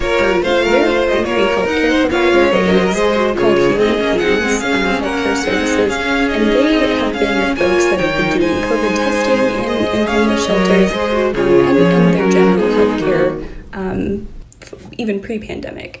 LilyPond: <<
  \new Staff \with { instrumentName = "violin" } { \time 4/4 \tempo 4 = 143 cis''4 f''4. dis''8 cis''4 | fis''4 f''4 dis''2 | cis''4 dis''4 fis''4 f''4 | fis''2 f''4 dis''4~ |
dis''4 f''4 gis''4 g''4 | gis''2. dis''4 | f''8 dis''2~ dis''8 cis''4~ | cis''4 ais'4 gis'4 fis'4 | }
  \new Staff \with { instrumentName = "violin" } { \time 4/4 ais'4 c''8 ais'8 c''4 ais'4~ | ais'8 c''8 cis''4. c''16 ais'16 c''4 | gis'1 | ais'4 gis'2.~ |
gis'2 cis''2 | c''1 | cis''2 c''4 gis'4~ | gis'4 fis'4 dis'2 | }
  \new Staff \with { instrumentName = "viola" } { \time 4/4 f'1 | dis'4 f'4 ais'4 gis'8 fis'8 | f'4 dis'8 cis'8 dis'8 c'8 cis'4~ | cis'4 dis'4 cis'4 dis'4~ |
dis'4 cis'4 f'4 dis'4~ | dis'2. gis'4~ | gis'4 ais'4 gis'8 fis'8 f'4 | cis'2 b4 ais4 | }
  \new Staff \with { instrumentName = "cello" } { \time 4/4 ais4 a2 ais4 | dis'4 ais8 gis8 fis4 gis4 | cis4 c'8 ais8 c'8 gis8 cis'8 c'8 | ais4 c'4 cis'2 |
c'4 cis'4 ais4 dis4 | gis1 | cis'4 fis4 gis4 cis4 | f4 fis4 gis4 dis4 | }
>>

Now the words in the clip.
um, their primary healthcare provider is called Healing Hands um, Healthcare Services, and they have been the folks that have been doing COVID testing in, in homeless shelters um, and, and their general healthcare even pre pandemic.